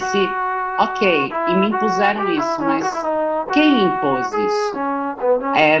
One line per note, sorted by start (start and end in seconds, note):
0.00 1.29 F#4
1.31 1.71 E4
1.71 2.14 F#4
2.18 2.38 G4
2.38 2.59 E4
2.59 2.81 C#4
2.81 2.92 F#4
2.92 3.03 E4
3.03 3.46 D#4
3.49 4.32 F#4
4.32 4.73 G#4
4.73 5.17 C#4
5.20 5.40 B3
5.40 5.61 C#4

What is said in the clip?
se, ok, e me impuseram isso, mas quem impôs isso? É,